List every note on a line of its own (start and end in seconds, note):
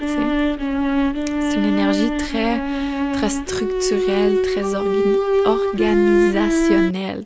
0.00 0.58 D4
0.58 1.14 C#4
1.14 2.29 D4
2.29 3.45 C#4
3.47 4.60 F#4
4.60 5.76 G4
5.76 6.34 F4
6.34 6.91 E4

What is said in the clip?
tu sais. C'est une énergie très, très structurelle, très organisationnelle,